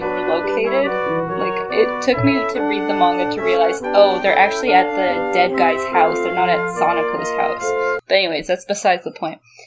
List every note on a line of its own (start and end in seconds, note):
0.00 0.42 B3
0.00 0.62 D4
0.00 0.41 F#4
0.00 0.63 B4
0.41 0.82 G3
0.41 0.62 B4
0.64 0.85 E4
0.64 0.86 A#4
0.64 0.82 C#5
0.82 1.03 F#3
0.82 2.11 F#4
0.82 1.27 B4
0.82 1.24 D5
1.06 1.27 E3
1.27 1.69 F#3
1.27 1.69 A#4
1.27 1.68 C#5
1.68 2.11 B3
1.68 2.11 B4
1.68 2.10 D5
2.11 2.54 C#4
2.11 2.54 E4
2.11 3.79 A4
2.11 2.54 E5
2.54 3.39 D4
2.54 3.38 D4
2.54 3.36 F#5
3.36 3.79 A3
3.36 3.80 C#4
3.36 3.57 E5
3.60 3.81 F#5
3.79 4.21 B3
3.79 4.25 D4
3.79 4.21 G4
3.79 4.66 G5
4.22 4.64 C#4
4.22 4.66 E4
4.22 5.04 A4
4.64 5.06 D4
4.64 5.50 D4
4.64 5.51 F5
5.04 5.49 B3
5.04 5.89 G4
5.49 5.91 C4
5.49 6.35 C4
5.49 5.92 E5
5.90 6.34 A3
5.90 6.33 F4
5.90 6.75 F5
6.33 6.74 F3
6.33 7.99 F4
6.33 6.74 A4
6.74 7.58 A#3
6.74 7.59 A#4
6.74 7.17 D5
7.17 7.59 D#5
7.59 7.99 A3
7.59 7.99 C5
7.59 7.99 F5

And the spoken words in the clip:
were located. Like, it took me to read the manga to realize, oh, they're actually at the dead guy's house. They're not at Sanako's house. But, anyways, that's besides the point.